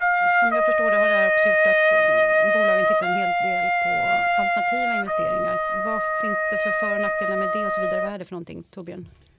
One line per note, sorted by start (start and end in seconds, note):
0.00 0.51 F5
0.51 3.01 D#5
3.01 5.05 F5
5.06 8.11 D#5